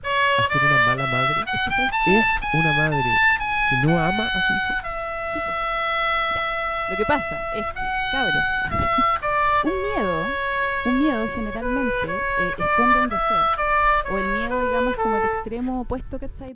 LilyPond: \new Staff \with { instrumentName = "oboe" } { \time 4/4 \tempo 4 = 124 cis''4 d''4 e''4 fis''8 g''8 | a''4 gis''4 a''4 gis''4 | fis''2 e''2~ | e''1 |
fis''2 e''4 d''4 | cis''1 | b'4 cis''4 d''4 e''4 | d''4 cis''4 b'4 a'4 | }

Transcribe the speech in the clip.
a ser una mala madre. Es que, ¿sabéis qué? ¿Es una madre que no ama a su hijo? Sí, po. Lo que pasa es que, cabros, un miedo, un miedo generalmente eh, esconde un deseo. O el miedo, digamos, es como el extremo opuesto, ¿cachai?